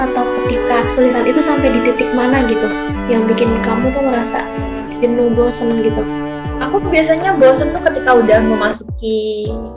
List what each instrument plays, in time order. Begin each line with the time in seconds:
0.00 cello B3, viola D4, violin F#4 B4
0.53 violin G#4
0.99 cello C#4, viola E4, violin A4 E5
1.95 viola D4, cello D4, violin F#5
2.93 cello G3, violin B4 E5
3.88 cello A3, viola C#4, violin A4
4.86 cello D3, viola D4, violin F#5
7.29 viola E4
7.78 cello D4, viola F#4
8.22 violin B4